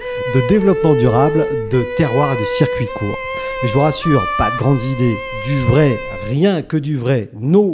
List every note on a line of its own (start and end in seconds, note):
0.00 0.58 B4
0.58 1.73 A4
1.73 2.87 B4
2.87 4.01 C5
4.01 4.58 D5
4.61 6.34 C5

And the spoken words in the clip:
de développement durable, de terroir et de circuits courts. Mais je vous rassure, pas de grandes idées, du vrai, rien que du vrai, no